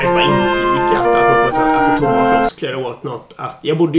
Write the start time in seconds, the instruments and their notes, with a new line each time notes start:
0.00 bassoon F3, clarinet F4, oboe C5, flute A5
0.26 bassoon G3, flute A#5
0.40 flute A5
0.49 bassoon G#3, flute C6
0.76 flute A5
0.98 bassoon A#3, oboe D5, flute F5
1.49 clarinet D#4, bassoon D#4, oboe A#4, flute G5
1.76 clarinet D4
2.00 bassoon A3, clarinet C4, oboe C5, flute F5